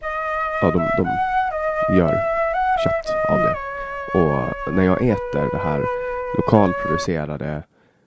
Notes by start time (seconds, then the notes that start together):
0.01 D#5
0.77 E5
1.03 F#5
1.50 D#5
2.03 E5
2.53 F#5
2.77 E5
3.05 D#5
3.53 C#5
5.07 B4
6.55 C#5